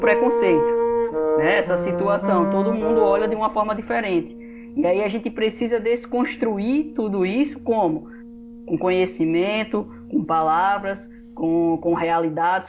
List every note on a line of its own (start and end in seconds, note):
0.00 1.10 A#3
1.10 1.64 D#3
1.64 2.20 F3
2.20 2.76 G3
2.79 3.34 D#3
3.34 12.12 A#3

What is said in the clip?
preconceito, né? Essa situação, todo mundo olha de uma forma diferente. E aí a gente precisa desconstruir tudo isso como? Com conhecimento, com palavras, com, com realidades,